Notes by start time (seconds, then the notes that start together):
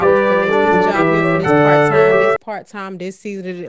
0.00 G3 G4 B4 D5
0.47 D4 A4
0.71 F#3
0.93 E3 G4 B4 E5
1.21 C#5
1.43 D3 A4 D5 F#5
1.89 A3 C#5 E5
2.10 G4